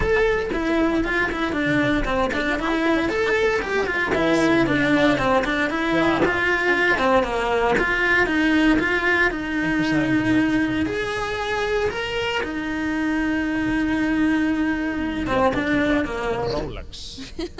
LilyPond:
\new Staff \with { instrumentName = "cello" } { \time 4/4 \tempo 4 = 116 a'4 e'4 f'8 e'8 d'4 | c'8 d'8 e'4 a'4 g'8 f'8 | e'4 d'4 c'8 d'8 e'4 | f'4. c'8 ais4 f'4 |
dis'4 f'4 dis'2~ | dis'4 gis'2 ais'4 | dis'1~ | dis'4. c'8 d'4 ais4 | }